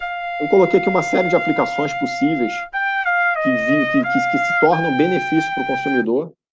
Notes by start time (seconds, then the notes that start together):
0.00 F5
2.72 G5
3.05 F5
3.35 D#5
4.03 F5
4.71 G5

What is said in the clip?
eu coloquei aqui uma série de aplicações possíveis que, vi, que, que, que se tornam benefício para o consumidor